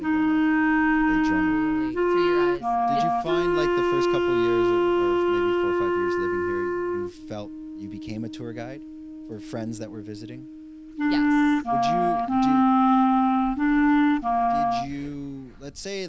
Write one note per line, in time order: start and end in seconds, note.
0.00 1.93 D#4
1.93 2.57 F4
2.60 3.24 A#3
3.26 7.10 F4
7.10 10.97 D#4
10.97 11.61 D4
11.64 12.27 A#3
12.27 13.56 C4
13.56 14.21 D4
14.21 14.85 A#3